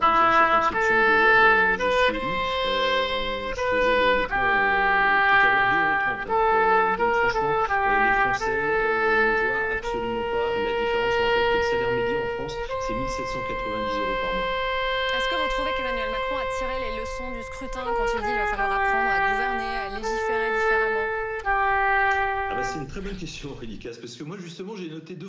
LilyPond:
\new Staff \with { instrumentName = "oboe" } { \time 4/4 \tempo 4 = 84 e'4 a'4. b'8 c''4~ | c''4 b'4 g'2~ | g'8. a'4 ais'8 a'8 g'4 a'16~ | a'4.~ a'16 ais'2~ ais'16~ |
ais'4.~ ais'16 c''2~ c''16~ | c''1~ | c''4 ais'8 gis'8 g'2 | a'2 g'2 | }